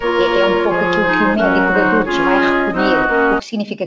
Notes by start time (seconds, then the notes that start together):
0.00 A#3 F4 A#4 C#5
0.69 F3 G#4
1.01 D#4 C5
1.36 F#3 C#4 F#4 A#4
1.71 D#4 C5
2.03 C#4 F4 G#4 C#5
2.39 D#5
2.72 C4 D#4 F#4
3.08 A#3 C#4